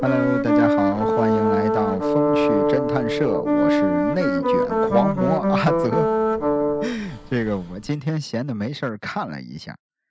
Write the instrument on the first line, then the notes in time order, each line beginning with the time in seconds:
bassoon
0.00 C#4
0.45 D4
0.99 A3
1.98 D3
3.43 D4
4.18 C#4
4.41 B3
4.68 A3
4.89 G3
5.15 F#3
5.41 G3
5.63 E3
5.89 A3
6.39 D3